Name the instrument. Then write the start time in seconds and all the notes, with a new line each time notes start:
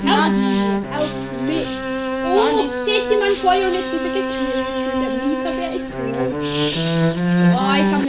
cello
0.00 G3
0.83 C3
1.63 C4
2.52 B3
3.36 C4
5.90 C3
6.30 D3
6.74 E3
7.15 F3
7.57 G3